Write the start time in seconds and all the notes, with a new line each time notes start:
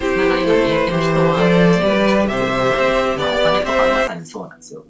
0.00 C4 E4 G4 C5
0.24 B3
0.43 A3 A4
0.69 B4
0.90 E3 G4 C5
1.35 F3 A4 D5
1.79 G3 G4 B4
2.27 C3 C5 E5
2.75 C4
3.17 B3 D5
3.62 C4 C5 E5